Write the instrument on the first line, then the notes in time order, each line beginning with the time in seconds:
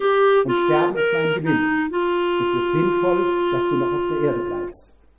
clarinet
0.00 G4
0.46 F4
0.93 A#4
1.43 D#4
1.90 F4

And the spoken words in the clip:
und Sterben ist mein Gewinn, ist es sinnvoll, dass du noch auf der Erde bleibst.